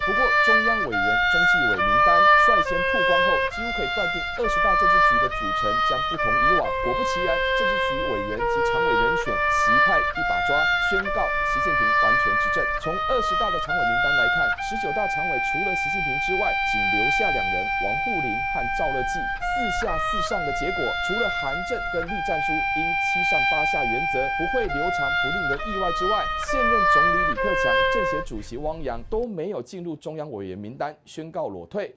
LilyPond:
\new Staff \with { instrumentName = "oboe" } { \time 4/4 \tempo 4 = 68 d''4 f''4 d''4 c''4 | f''4 d''4 dis''4 d''8 c''8~ | c''4. ais'4 d''4 f''8~ | f''8 d''2 dis''4 f''8~ |
f''8 g''2.~ g''8~ | g''2 f''8 dis''8 f''4~ | f''4 g''2. | f''4 dis''4 d''4 c''4 | }